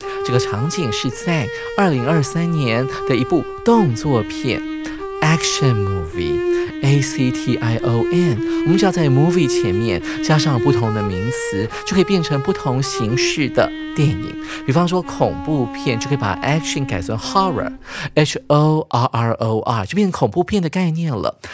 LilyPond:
\new Staff \with { instrumentName = "viola" } { \time 4/4 \tempo 4 = 108 g'4 gis'4 ais'4. gis'8 | g'2~ g'8. f'16 dis'4~ | dis'4 g'2 f'4 | dis'2 f'4 e'4 |
f'2 dis'4 f'8 gis'8 | ais'4 gis'2 g'8 f'8 | dis'2. cis'4~ | cis'2. c'4 | }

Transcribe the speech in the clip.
这个场景是在二零二三年的一部动作片。Action movie，A C T I O N，我们只要在 movie 前面加上不同的名词，就可以变成不同形式的电影。比方说恐怖片，就可以把 action 改成 horror，h o r r o r，就变成恐怖片的概念了。